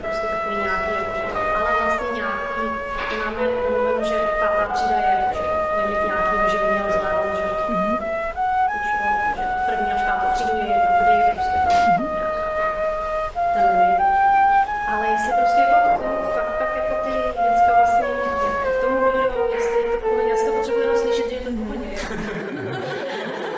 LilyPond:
\new Staff \with { instrumentName = "flute" } { \time 4/4 \tempo 4 = 90 e''2 dis''4 cis''4~ | cis''4 b'4 dis''4 fis''4 | dis''1 | e''8 fis''8 gis''4 fis''2 |
f''4 fis''8 f''8 dis''2 | f''4 g''4 gis''4 f''4 | dis''2 f''4 cis''4 | c''4 ais'4 a'4 ais'4 | }